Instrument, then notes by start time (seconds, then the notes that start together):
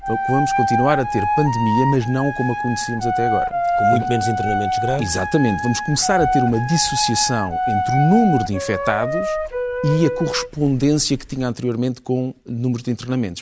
flute
0.00 G5
1.00 G#5
1.45 A#5
1.99 G#5
2.98 F#5
3.50 F5
3.97 F#5
4.98 G#5
5.99 F#5
6.51 G#5
7.48 F#5
8.52 C#5
8.97 D#5
9.50 B4